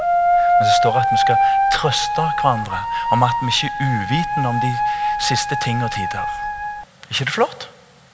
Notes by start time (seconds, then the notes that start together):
0.00 F5
0.89 G5
1.77 G#5
2.68 A#5
3.55 G#5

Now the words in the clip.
Men det står at vi skal trøste hverandre om at vi ikke er uvitende om de siste ting og tider. Er ikke det flott?